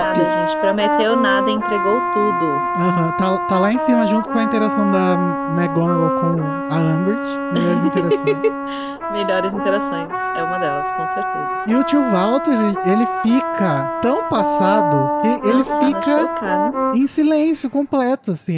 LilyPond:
\new Staff \with { instrumentName = "trombone" } { \time 4/4 \tempo 4 = 113 dis'4. d'8 c'4 f'4~ | f'2. dis'4 | cis'2. c'4 | cis'1~ |
cis'4 e'4 cis'4 fis'4~ | fis'2 e'2 | fis'4 e'2 d'4~ | d'4 c'8 d'8 e'4 d'8 c'8 | }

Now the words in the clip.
nada, gente. Prometeu nada e entregou tudo. Aham, tá, tá lá em cima junto com a interação da McGonagall com a Ambert. Melhores interações. Melhores interações. É uma delas, com certeza. E o tio Walter, ele fica tão passado que ele fica chocada. em silêncio completo, assim.